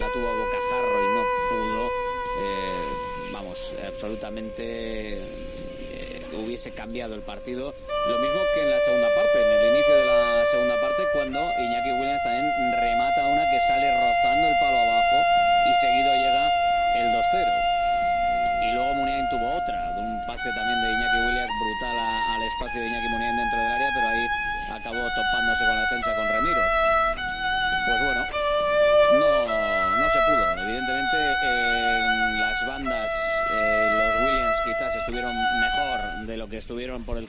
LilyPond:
\new Staff \with { instrumentName = "violin" } { \time 4/4 \tempo 4 = 53 b'2. c''4~ | c''2. d''4~ | d''2 f''2~ | f''1~ |
f''2 fis''4 ais''4 | gis''2 fis''4 e''4 | fis''4 d''4 e''4 fis''4~ | fis''4 e''2 fis''4 | }